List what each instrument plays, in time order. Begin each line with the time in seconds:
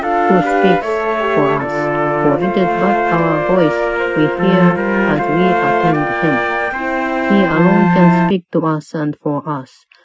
0.00 cello D4, horn F4, trumpet A4, flute F5
0.40 horn G4, trumpet B4
0.81 cello A3, horn A4, trumpet C#5, flute E5
1.20 horn G4
1.58 cello D3, horn F4, trumpet A4, flute D5
2.40 cello A3, trumpet C5, flute F5
3.17 cello A#3, flute D5
3.57 trumpet A#4
3.98 flute C5
4.38 cello F3, trumpet A4
4.76 cello G3, trumpet A#4
5.16 cello A3, trumpet C5, flute F5
5.92 cello A#3, trumpet D5, flute G5
6.71 cello C4, horn E4, trumpet C5
7.52 cello F3, horn F4, flute A5
7.95 horn E4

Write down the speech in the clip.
who speaks for us, for it is but our voice we hear as we attend Him. He alone can speak to us and for us,